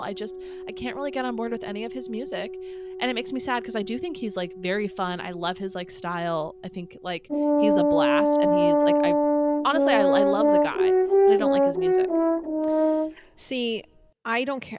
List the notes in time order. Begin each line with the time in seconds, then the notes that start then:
0.00 F#4
7.29 D4
9.70 C#4
10.37 D4
10.75 F#4
11.08 G4
11.39 C#4
11.74 F#4
12.08 E4
12.43 D#4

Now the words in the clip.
I just I can't really get on board with any of his music, and it makes me sad because I do think he's like very fun. I love his like style. I think like he's a blast, and he's like I honestly I I love the guy, but I don't like his music. See, I don't care.